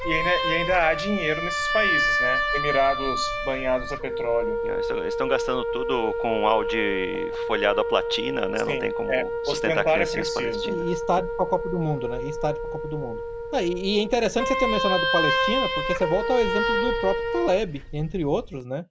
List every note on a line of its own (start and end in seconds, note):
0.00 0.80 C5
0.82 4.00 D5
4.00 14.39 A#4
14.39 15.99 C5
15.99 17.59 A#4